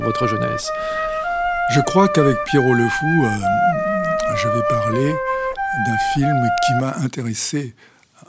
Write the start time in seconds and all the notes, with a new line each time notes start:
0.00 D5
0.63 D#5
1.23 F5
1.84 D5
2.46 G5
3.41 F5
3.72 D#5
4.32 D5
4.92 C5
5.56 G5
6.21 F5